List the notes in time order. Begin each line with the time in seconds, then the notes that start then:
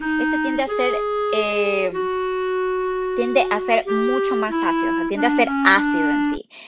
0.00 D#4
0.66 G#4
1.91 F#4
3.85 G4
4.48 E4
5.13 D4
5.44 C#4
5.73 D4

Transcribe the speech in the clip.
Este tiende a ser eh, tiende a ser mucho más ácido, o sea, tiende a ser ácido en sí.